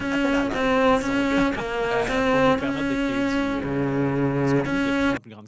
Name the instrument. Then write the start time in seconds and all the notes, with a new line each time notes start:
cello
0.00 C#4
0.54 C4
1.01 C#4
1.55 A#3
2.07 C4
2.58 C#4
3.63 C#3
4.65 C#4